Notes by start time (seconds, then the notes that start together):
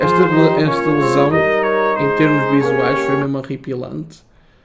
0.00 F3 F4 G#4 C5
0.31 D#4 G4
0.63 A#3 C#4 F4 C#5
0.96 G#3 C4
1.28 G3 D#4 A#4 D#5
1.63 C#5
1.96 G#3 G#4 C5
2.59 A#3 C#4 C#5
2.92 G4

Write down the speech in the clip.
Esta, esta lesão, em termos visuais, foi mesmo arrepilante.